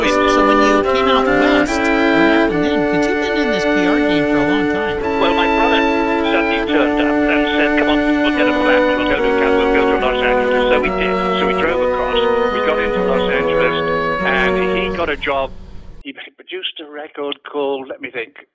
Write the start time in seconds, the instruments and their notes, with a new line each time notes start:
0.00 bassoon B3, cello D4, horn G4, oboe D5
0.83 bassoon C4, cello C4, oboe E5
1.25 cello D4, oboe F5
1.66 bassoon C#4, cello E4, horn A4, oboe G5
2.48 cello D4, bassoon D4, oboe F#5
4.99 bassoon C#4, cello E4, oboe A5
6.24 oboe G5
6.67 bassoon D4, cello D4, oboe F#5
8.33 bassoon B3, horn B4
9.15 bassoon A#3, cello C#4, horn F#4
9.98 bassoon G#3, cello B3
10.82 bassoon F#3, cello A#3, oboe E5
11.68 cello B3, bassoon B3, oboe D#5
12.09 bassoon A#3
12.49 bassoon G#3, horn G#4
12.94 bassoon F#3
13.34 bassoon E3, oboe C#5
14.18 bassoon F#3, cello A#3, horn F#4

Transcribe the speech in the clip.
Oh, yes. So, when you came out west, what happened then? Because you've been in this PR game for a long time. Well, my brother suddenly turned up and said, "Come on, we'll get a flat and we'll go to we'll go to Los Angeles." So we did. So we drove across. We got into Los Angeles, and he got a job he produced a record called, let me think,